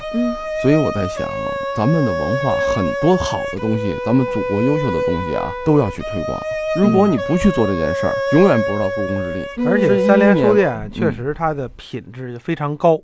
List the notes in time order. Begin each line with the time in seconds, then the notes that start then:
0.00 D#5
1.16 C#5
3.57 B4
5.99 D#5
7.17 C#5
9.58 B4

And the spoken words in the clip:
嗯所以我在想，咱们的文化很多好的东西，咱们祖国优秀的东西啊，都要去推广。如果你不去做这件事儿，永远不知道故宫日历。嗯。而且三联书店确嗯实它的品质非常高。